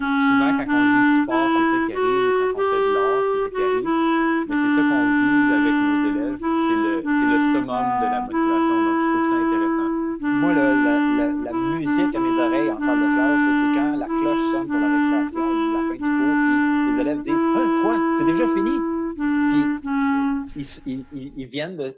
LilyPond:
\new Staff \with { instrumentName = "clarinet" } { \time 4/4 \tempo 4 = 94 cis'4 d'4 e'4 fis'4 | g'4. fis'8 e'4 d'4~ | d'2 e'4 d'4 | b4 e'2. |
d'2 e'8 d'8 e'4 | d'2 e'4 d'4 | e'4 d'2 e'4~ | e'2 d'4 cis'4 | }